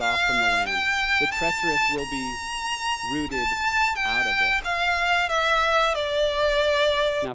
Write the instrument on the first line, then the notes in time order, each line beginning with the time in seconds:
violin
0.00 F5
0.66 G5
1.31 A5
1.98 A#5
3.31 A5
3.95 G5
4.64 F5
5.29 E5
5.94 D5